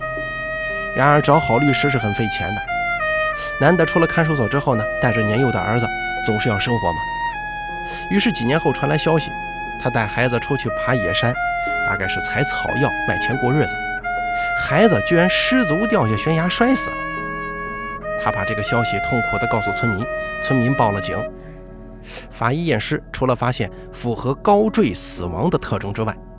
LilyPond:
\new Staff \with { instrumentName = "trumpet" } { \time 4/4 \tempo 4 = 90 dis''2 f''4 g''4 | f''8 dis''8 d''2 dis''4 | fis''2 ais''4 gis''4~ | gis''1 |
dis''4 f''4 fis''4 gis''4 | fis''4 f''4 dis''2 | cis''2. dis''4 | f''2 dis''2 | }